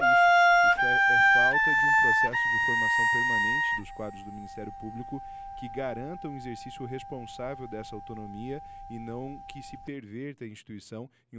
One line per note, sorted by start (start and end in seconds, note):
0.00 0.76 F5
0.76 1.52 G5
1.52 2.28 A5
2.32 3.79 A#5
3.79 9.87 G5